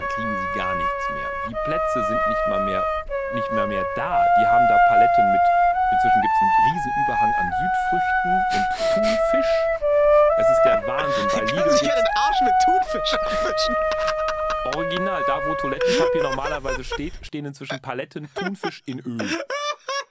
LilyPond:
\new Staff \with { instrumentName = "flute" } { \time 4/4 \tempo 4 = 118 cis''2. dis''4~ | dis''2 cis''2 | f''2.~ f''16 fis''8.~ | fis''16 a''4 gis''4. fis''4~ fis''16~ |
fis''4~ fis''16 e''2 d''8.~ | d''16 e''4 cis''4. d''8 e''8 gis''16~ | gis''16 fis''4 dis''2~ dis''8.~ | dis''4 cis''2 b'4 | }